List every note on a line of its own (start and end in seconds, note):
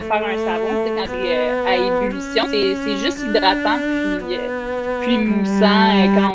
0.00 1.05 A3
1.07 2.11 B3
2.11 3.16 C#4
3.16 4.20 D4
4.20 5.25 B3
5.27 6.31 G3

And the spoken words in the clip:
faire un savon, quand c'est à ébullition. C'est juste hydratant puis, puis moussant quand